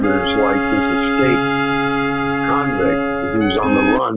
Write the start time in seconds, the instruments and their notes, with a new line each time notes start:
0.00 clarinet C#4, tuba C#4, trumpet G#4, oboe F5
1.21 tuba C#3
2.81 tuba C#4
3.39 oboe F#5
3.61 tuba C4, clarinet D#4, oboe G#5